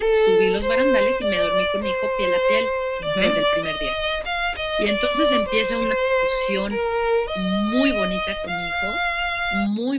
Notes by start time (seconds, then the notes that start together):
0.00 A4
0.61 C5
1.21 D5
1.81 C5
3.02 D5
3.62 D#5
4.25 F5
4.55 D#5
4.87 D5
5.45 C5
6.70 A#4
7.27 D#5
8.47 F5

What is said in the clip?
subí los barandales y me dormí con mi hijo piel a piel desde el primer día. Y entonces empieza una discusión muy bonita con mi hijo, muy,